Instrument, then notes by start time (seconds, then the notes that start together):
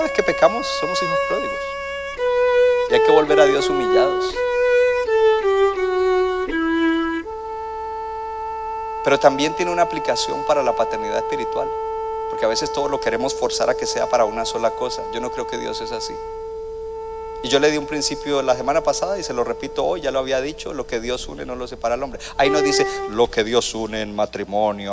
violin
0.00 C#5
2.17 B4
2.89 A4
3.28 G4
3.58 F#4
4.34 B4
5.06 A4
5.42 G4
5.75 F#4
6.51 E4
7.23 A4
22.42 G4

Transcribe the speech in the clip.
vez que pecamos somos hijos pródigos. Y hay que volver a Dios humillados. Pero también tiene una aplicación para la paternidad espiritual. Porque a veces todo lo queremos forzar a que sea para una sola cosa. Yo no creo que Dios es así. Y yo le di un principio la semana pasada y se lo repito hoy, ya lo había dicho, lo que Dios une no lo separa al hombre. Ahí no dice lo que Dios une en matrimonio,